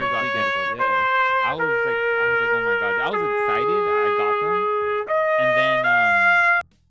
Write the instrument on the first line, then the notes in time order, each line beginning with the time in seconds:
trumpet
0.00 C#5
0.79 C5
1.58 A#4
3.12 G#4
5.07 D#5
5.83 F5